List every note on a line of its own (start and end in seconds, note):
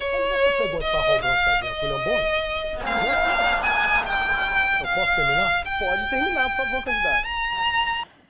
0.00 0.80 C#5
0.80 1.20 D#5
1.22 1.61 F5
1.61 2.82 D#5
2.85 3.62 F5
3.62 4.03 G#5
4.05 4.84 G5
4.84 5.64 F5
5.64 6.85 G5
6.86 7.24 G#5
7.24 8.04 A#5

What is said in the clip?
Onde você pegou essa arrogânciazinha? Com o William Bonner? Não, não, não. Eu posso terminar? Pode terminar, por favor, candidato.